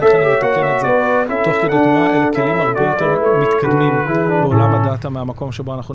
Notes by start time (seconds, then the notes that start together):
0.00 A3 A4 C#5 E5
0.22 G4
0.41 A#3 F#4 F#5
0.62 E5
0.82 B3 B4 D5
1.27 C#4 E4 A4 E5
1.68 D4 F#5
2.33 C#4 E4 E5
2.74 F#3 F#4 D5
2.98 G#3 E4 B4
3.20 A3 C#5
3.43 A4
3.63 D3 F#4 B4
4.05 E3 E4 G#4
4.28 D4
4.47 A2 C#4 E4 A4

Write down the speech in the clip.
איך אני מתקן את זה תוך כדי תנועה, אלה כלים הרבה יותר מתקדמים בעולם הדאטה מהמקום שבו אנחנו